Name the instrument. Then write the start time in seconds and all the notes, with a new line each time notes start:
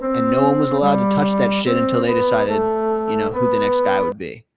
bassoon
0.00 C4
0.81 G3
1.64 C4
2.06 B3
2.48 A3
3.32 B3